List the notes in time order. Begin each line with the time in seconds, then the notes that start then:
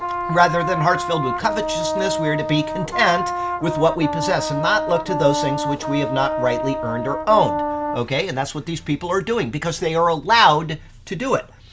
0.00 F4
1.42 D#4
2.91 F4
3.61 D#4
3.98 D4
4.36 D#4
5.06 D4
5.81 D#4
7.27 D4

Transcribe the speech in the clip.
Rather than hearts filled with covetousness, we are to be content with what we possess and not look to those things which we have not rightly earned or owned. Okay? And that's what these people are doing because they are allowed to do it.